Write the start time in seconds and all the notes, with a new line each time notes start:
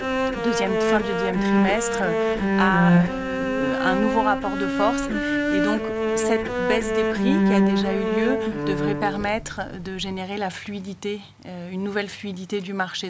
0.00 C4
0.33 A#3
0.67 A3
0.99 A#3
1.34 G3
1.70 A#3
2.03 A3
2.39 G3
2.71 F3
3.06 C4
4.42 C#4
5.12 D4
5.77 A3
6.46 B3
6.82 A3
7.15 G3
7.83 A3
8.52 D3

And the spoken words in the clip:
deuxième, fin du deuxième trimestre à euh, un nouveau rapport de force. Mm. Et donc, cette baisse des prix qui a déjà eu lieu mm. devrait permettre de générer la fluidité, euh, une nouvelle fluidité du marché.